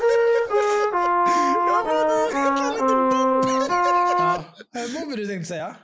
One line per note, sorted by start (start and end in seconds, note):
0.00 0.46 A#4
0.50 0.92 G#4
0.92 1.84 F4
1.84 2.30 D#4
2.31 2.77 C#4
2.78 3.68 C4
3.68 4.37 F4